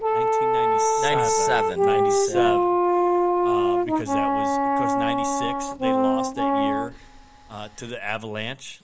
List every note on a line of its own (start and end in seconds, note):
0.00 1.72 A4
1.72 2.28 G4
2.28 3.85 F4
3.85 3.99 D#4
4.02 5.75 C#4
5.76 6.32 C4
6.32 6.90 C#4